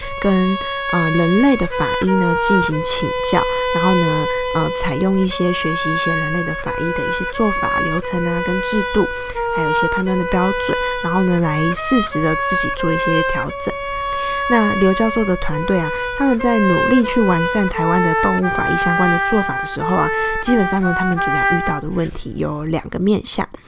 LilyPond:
\new Staff \with { instrumentName = "oboe" } { \time 4/4 \tempo 4 = 88 cis''2~ cis''8 b'8 ais'4 | b'2.~ b'8. cis''16~ | cis''4.~ cis''16 b'4 cis''4 b'16~ | b'4.~ b'16 ais'4 b'4~ b'16~ |
b'8. cis''8 dis''8 cis''4 c''4 cis''16~ | cis''2~ cis''8. b'4~ b'16 | c''4 b'4 a'4 g'4~ | g'4 a'4 g'8 fis'8 g'4 | }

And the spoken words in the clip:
跟呃人类的法医呢进行请教，然后呢，呃，采用一些学习一些人类的法医的一些做法、流程啊，跟制度，还有一些判断的标准，然后呢，来适时的自己做一些调整。那刘教授的团队啊，他们在努力去完善台湾的动物法医相关的做法的时候啊，基本上呢，他们主要遇到的问题有两个面向。